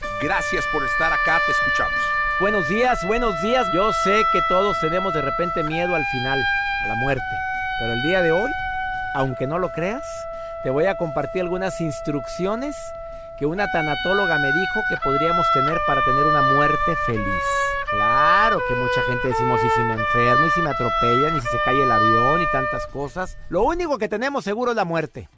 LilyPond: \new Staff \with { instrumentName = "oboe" } { \time 4/4 \tempo 4 = 84 d''1 | e''1 | g''2 fis''2~ | fis''4 e''2.~ |
e''2. fis''4~ | fis''4 e''4 d''2 | cis''4 d''4 b'4 a'4 | d''4 e''4 d''2 | }